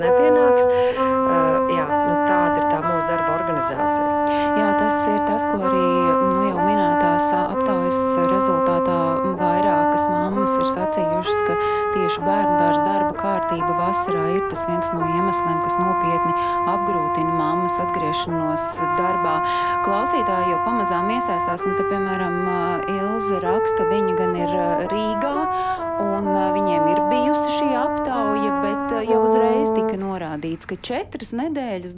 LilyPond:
\new Staff \with { instrumentName = "trombone" } { \time 4/4 \tempo 4 = 64 b4 c'4 d'4 e'4 | d'2 c'4 d'4 | c'2 d'4 c'8 dis'8 | gis'4 d'4 e'8 f'8 g'8 e'8 |
f'2.~ f'8 e'8 | f'2. g'4~ | g'4 a'4 d'8 e'8 fis'8 e'8 | d'2 cis'4 a4 | }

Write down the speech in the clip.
nepienāks. Uh, jā, nu, tāda ir tā mūsu darba organizācija. Jā, tas ir tas, ko arī nu, jau minētās aptaujas rezultātā vairākas mammas ir sacījušas, ka tieši bērnu dārza darba kārtība vasarā ir tas viens no iemesliem, kas nopietni apgrūtina mammas atgriešanos darbā. Klausītāji jau pamazām iesaistās, un te, piemēram, Ilze raksta, viņa gan ir Rīgā, un viņiem ir bijusi šī aptauja, bet eh, jau uzreiz tika norādīts, ka četras nedēļas